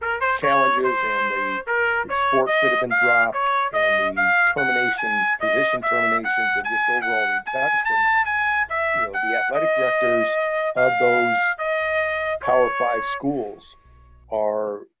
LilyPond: \new Staff \with { instrumentName = "trumpet" } { \time 4/4 \tempo 4 = 145 ais'8 c''8 cis''4 c''2 | ais'4 cis''4 dis''4 f''4 | cis''4 dis''4 f''4 fis''4 | gis''4 dis''4 e''4 fis''4 |
gis''4 fis''4 gis''4 a''4 | gis''4 e''4 fis''4 dis''4~ | dis''2 f''2 | dis''2 cis''2 | }